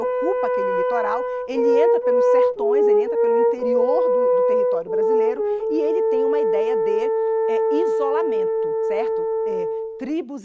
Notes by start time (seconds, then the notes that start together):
0.00 B4
1.53 A#4
2.02 B4
2.56 G#4
3.05 A#4
3.58 B4
4.86 A4
5.35 G#4
5.59 A4